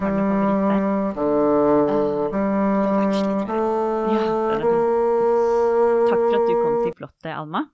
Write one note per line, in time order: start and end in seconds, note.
0.00 1.14 G3
1.14 2.30 D3
2.31 3.46 G3
3.46 4.60 A3
4.60 6.91 A#3